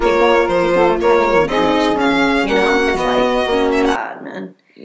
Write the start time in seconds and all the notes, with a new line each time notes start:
0.00 A#3 F4 A#4 C#5
0.47 F3 C5
0.74 A4
1.00 A#3 A#4 C#5
1.47 C4 D#4 G#4 D#5
1.94 C#4 F5
2.47 A#3 F#4 F#5
2.96 B3 D#5
3.46 A#3 C#4
3.71 E5
3.86 F#5